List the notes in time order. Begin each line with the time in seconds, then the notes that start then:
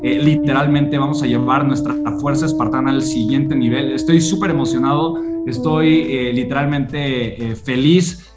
0.00 D4
2.24 D#4
4.45 E4
5.55 B3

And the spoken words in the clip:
Eh, literalmente vamos a llevar nuestra fuerza espartana al siguiente nivel. Estoy súper emocionado Estoy eh, literalmente eh, feliz.